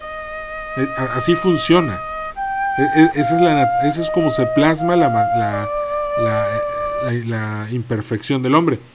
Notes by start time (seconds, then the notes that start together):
0.00 D#5
2.35 G5
3.16 F5
3.95 D#5
4.76 F5
5.51 D5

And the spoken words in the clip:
E, así funciona. E, e, esa es, la, esa es como se plasma la, la, la, la, imperfección del hombre.